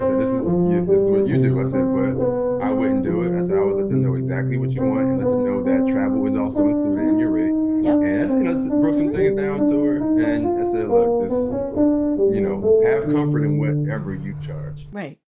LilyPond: \new Staff \with { instrumentName = "tuba" } { \time 4/4 \tempo 4 = 138 c'4 f4 g4 c4 | c'4 b4 c'4 f4 | g4 c2 c'4 | b4 c'2 d'4 |
dis'2 d'4 c'4 | d'4 g4 d'4 dis'8 d'8 | f'4 ais4 b8 cis'8 d'4 | g4 a4 d2 | }